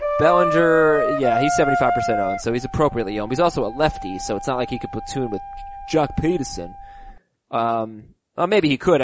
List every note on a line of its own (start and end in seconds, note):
0.00 0.59 D5
0.59 1.19 D#5
1.22 2.40 F5
2.40 7.18 G5